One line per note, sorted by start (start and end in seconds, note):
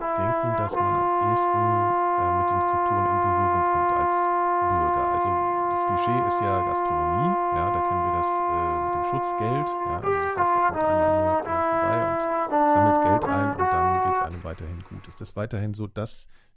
0.00 0.71 E4
0.72 10.01 F4
10.03 10.36 G4
10.36 10.72 F4
10.72 11.44 D#4
11.44 12.50 E4
12.50 13.21 D4
13.25 13.58 C#4
13.58 14.30 F#4